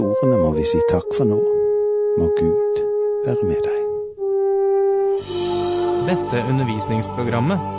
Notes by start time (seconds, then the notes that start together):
0.00 C5
0.52 A#4
1.03 G#4
4.17 G4
5.27 F4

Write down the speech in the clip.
ordene må vi si takk for nå. Må Gud være med deg. Dette undervisningsprogrammet